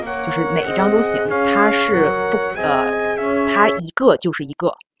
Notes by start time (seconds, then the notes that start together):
0.00 A#3 A#4 C#5 F#5
0.65 C4 G#4 D#5
1.28 C#4 C#5 F5
1.90 F#3 A#4 F#5
2.54 C4 G#4 D#5 G#5
3.17 C#4 C#5 E5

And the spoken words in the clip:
就是哪一张都行，它是不呃，它一个就是一个，